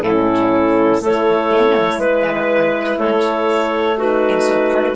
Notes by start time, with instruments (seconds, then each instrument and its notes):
0.00 bassoon A2, horn C#4, clarinet E4 A4
1.01 bassoon A3, horn E4, clarinet A4 C#5
1.98 bassoon G#3, clarinet B4
2.97 bassoon A3, clarinet A4 C#5
3.97 horn D#4, clarinet F#4 B4